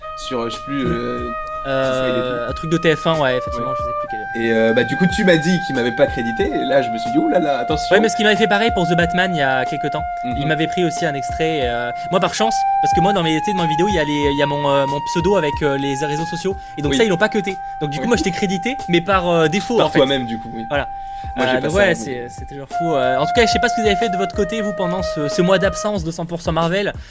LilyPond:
\new Staff \with { instrumentName = "flute" } { \time 4/4 \tempo 4 = 74 dis''1 | d''4 g''2. | f''1~ | f''2.~ f''16 g''8.~ |
g''16 gis''4 ais''2 gis''8.~ | gis''16 g''2.~ g''8.~ | g''1 | f''2 dis''2 | }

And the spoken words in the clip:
sur je sais plus euh, un truc de TF1, ouais, effectivement, je sais plus quel. Et euh, bah, du coup, tu m'as dit qu'il m'avait pas crédité, et là, je me suis dit, oulala, là là, attention. Ouais, mais ce qu'il m'avait fait pareil pour The Batman il y a quelques temps. Il mhm. m'avait pris aussi un extrait. Euh, moi, par chance, parce que moi, dans mes, dans mes vidéos, il y a, les, il y a mon, mon pseudo avec les réseaux sociaux, et donc ça, ils l'ont pas cuté. Donc, du coup, moi, je t'ai crédité, mais par défaut. Par toi-même, du coup, oui. Voilà. Euh, ouais, c'est toujours fou. Euh, en tout cas, je sais pas ce que vous avez fait de votre côté, vous, pendant ce, mois d'absence de 100% Marvel.